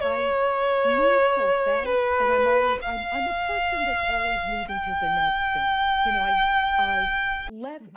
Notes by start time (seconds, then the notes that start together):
0.00 C#5
1.85 B4
2.81 F5
4.67 G5